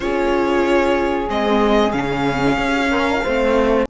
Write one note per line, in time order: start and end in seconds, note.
0.00 1.28 C#4
0.00 1.27 F4
0.00 2.91 G#4
0.00 1.28 C#5
1.27 1.93 G#3
1.27 1.92 C4
1.27 1.92 D#5
1.92 2.57 C#3
1.92 3.21 C#4
1.92 3.85 F5
2.57 3.22 C#4
2.91 3.23 A#4
3.23 3.86 A3
3.23 3.86 C4
3.23 3.86 C5